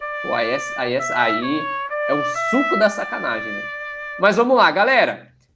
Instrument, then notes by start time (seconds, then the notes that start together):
trumpet
0.00 D5
0.98 E5
1.41 C#5
1.89 D5
2.35 E5
2.82 D5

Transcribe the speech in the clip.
pô, aí, é, aí, é, aí é um suco da sacanagem, né? Mas vamos lá, galera.